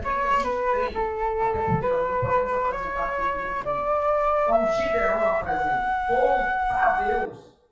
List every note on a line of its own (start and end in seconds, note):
0.03 0.43 C#5
0.43 0.89 B4
0.94 1.81 A4
1.81 2.72 B4
2.72 3.63 C#5
3.64 4.52 D5
4.52 5.43 E5
5.45 7.25 F#5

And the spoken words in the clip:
aquilo que a gente tem, até porque nós não podemos apresentar aquilo que não temos. Então, Gideão apresentou para Deus